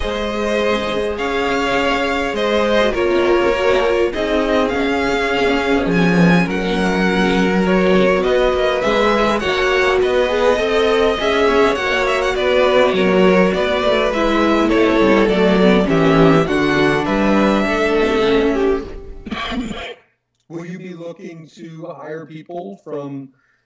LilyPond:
<<
  \new Staff \with { instrumentName = "violin" } { \time 4/4 \tempo 4 = 102 dis''2 f''2 | dis''4 cis''2 dis''4 | f''2 gis''4 fis''4~ | fis''4 cis''4 dis''4 e''4 |
fis''4 dis''2 e''4 | fis''8 e''16 fis''16 d''4 cis''4 d''4 | e''4 cis''4 d''4 e''4 | fis''4 e''2. | }
  \new Staff \with { instrumentName = "violin" } { \time 4/4 c''2 cis''2 | c''4 ais'2 gis'4~ | gis'2. ais'4~ | ais'2 b'2 |
cis''4 b'4 dis''4. cis''8~ | cis''4 b'4 ais'4 b'4~ | b'4 a'2 g'4 | fis'4 b'4 a'4. g'8 | }
  \new Staff \with { instrumentName = "viola" } { \time 4/4 gis'1~ | gis'8. fis'16 f'4 fis'8 f'8 dis'4 | cis'1~ | cis'4 fis'2 gis'4 |
fis'4. gis'8 a'4 gis'4 | fis'1 | e'2 a8 b8 cis'4 | d'2. cis'4 | }
  \new Staff \with { instrumentName = "cello" } { \time 4/4 gis2 cis'2 | gis4 ais2 c'4 | cis'2 f4 fis4~ | fis2 b8 ais8 gis4 |
ais4 b4 c'4 cis'4 | ais4 b4 fis4 b8 a8 | gis4 a8 g8 fis4 e4 | d4 g4 a2 | }
>>